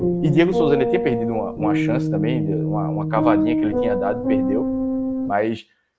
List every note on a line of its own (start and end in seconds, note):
0.00 0.51 F3
0.51 1.57 A#3
1.57 3.16 D#3
3.16 3.69 D#4
3.72 4.24 B3
4.24 5.30 C4